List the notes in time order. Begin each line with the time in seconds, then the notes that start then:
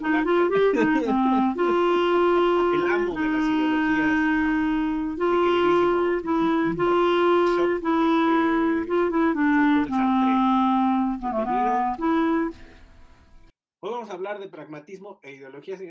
0.00 D#4
0.24 F4
0.49 G4
0.74 D#4
1.04 C4
1.55 F4
3.12 D#4
5.17 F4
6.23 E4
6.76 F4
7.81 E4
8.86 F4
9.10 E4
9.33 D4
9.88 C4
11.19 B3
11.31 A3
11.44 B3
11.98 E4